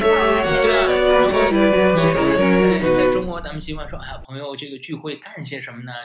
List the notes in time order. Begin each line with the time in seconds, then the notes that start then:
0.00 A3 A4 C#5 E5
0.18 G4
0.43 A#3 F#4 F#5
0.66 E5
0.85 B3 D5
1.07 B4
1.30 A3 A#4 C#5
1.50 G3 E4 B4 D5
1.71 F#3 F#4
1.93 E3 G4 C#5
2.14 C#3 E4 A#4
2.29 G#4
2.37 F#3 C#4 A#4
2.60 F#4
2.70 E4
2.77 B2 D#4 F#4 B4